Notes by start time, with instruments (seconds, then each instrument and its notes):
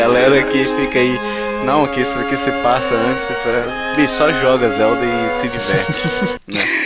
0.00 cello C4, viola D#4, violin G#4 G#5
0.93 cello G#3, viola G#4, violin C5
1.82 cello C#4, violin C#5 F5
2.73 cello C4, viola A#4, violin F#5
3.17 cello A#3
3.63 cello C4, viola G#4, violin D#5 G#5
4.11 violin F#5
4.56 cello C#4, violin C#5 F5
5.02 cello B3
5.46 cello A#3, viola A#4, violin F#5
5.95 cello B3